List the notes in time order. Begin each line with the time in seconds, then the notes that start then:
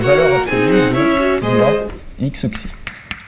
0.00 A#3 F#4 C#5 F#5
0.24 A#4
0.46 C4 D#4 G#4 G#5
0.71 F#5
0.93 C#4 E4 C#5 E5
1.19 F#4
1.41 G#3 G#4 C5 D#5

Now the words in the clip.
valeur absolue de sigma x xi.